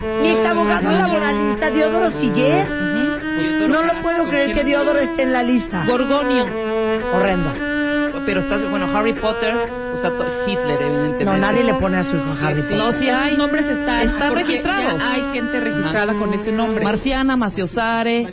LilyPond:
\new Staff \with { instrumentName = "cello" } { \time 4/4 \tempo 4 = 113 a4 gis8 fis8 gis4 a4 | d4 d'4 dis'4 e'4~ | e'2~ e'8. dis'8 cis'8 b16~ | b16 a4 b8 cis'8 d'4 cis'8.~ |
cis'4~ cis'16 ais4 b4.~ b16~ | b4~ b16 c'4 cis'4 d'8.~ | d'1 | cis'4 d'4 gis4 a4 | }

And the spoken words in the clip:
mi ex abogado Diodoro. laboralista, Diodoro Siller. Diodoro No lo puedo creer ¿quién que Diodoro esté en la lista. Gorgonio. Horrendo. Pero está, bueno, Harry Potter, o sea, to- Hitler, evidentemente. No, nadie le pone a su hijo Harry Potter. No, Esos hay. nombres están, Están porque registrados. ya hay gente registrada con ese nombre. Marciana, Maciosare,